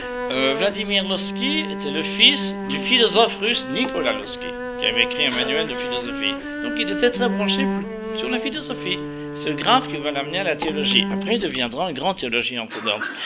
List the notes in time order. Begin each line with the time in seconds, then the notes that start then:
0.00 B3
0.33 A3
0.71 G3
3.51 C4
4.24 B3
5.32 A3
5.69 B3
6.05 C#4
6.42 D4
7.14 G3
7.82 A3
8.55 D3
10.68 G3